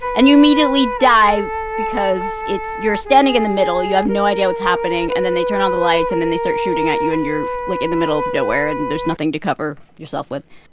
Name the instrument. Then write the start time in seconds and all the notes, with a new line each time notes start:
flute
0.00 B4
0.98 A4
3.05 G#4
4.07 A#4
5.08 B4
6.10 A#4
7.11 B4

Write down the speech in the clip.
and you immediately die because it's you're standing in the middle, you have no idea what's happening, and then they turn on the lights and then they start shooting at you, and you're like in the middle of nowhere, and there's nothing to cover yourself with.